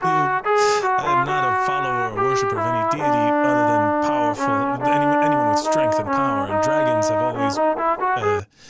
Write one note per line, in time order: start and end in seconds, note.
0.01 0.44 F#4
0.44 0.82 G#4
0.82 1.03 F#4
1.05 1.26 F4
1.27 2.12 F#4
2.16 2.56 G4
2.56 2.98 E4
2.99 4.37 D4
4.37 4.79 C#4
4.80 5.63 D4
5.63 6.05 D#4
6.05 6.48 C#4
6.48 7.33 D#4
7.34 7.55 C#4
7.55 7.77 D#4
7.77 7.98 E4
8.00 8.21 F#4
8.21 8.40 G#4